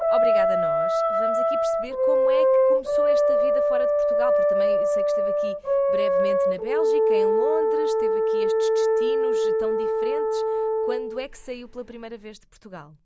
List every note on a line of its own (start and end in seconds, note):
0.00 1.87 E5
1.90 2.83 C5
2.85 5.64 D5
5.64 6.58 C#5
6.58 11.27 A4